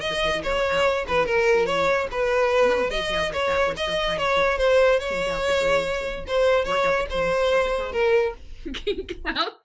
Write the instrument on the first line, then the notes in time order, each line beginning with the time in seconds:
violin
0.00 D#5
0.43 C#5
1.07 B4
1.26 A#4
1.66 C#5
2.11 B4
2.90 D#5
3.32 C#5
3.77 D#5
4.17 C#5
4.58 C5
4.99 C#5
6.27 C5
6.64 C#5
7.10 C5
7.91 A#4